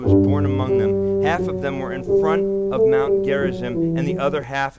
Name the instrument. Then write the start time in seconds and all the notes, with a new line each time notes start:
tuba
0.04 G2
0.67 G3
1.37 F#3
2.07 G3
2.75 A3
3.05 G3
3.41 F#3
3.73 E3
4.06 F#3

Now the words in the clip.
was born among them. Half of them were in front of Mount Gerizim, and the other half